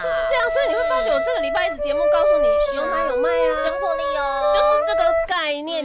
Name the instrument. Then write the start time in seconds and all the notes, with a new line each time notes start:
flute
0.00 E5
1.77 D5
2.65 C#5
3.09 B4
3.55 C#5
4.41 D5
4.81 E5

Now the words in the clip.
就是这样，所以你会发觉我这个礼拜一直节目告诉你有买有卖啊，真获利哦，就是这个概念。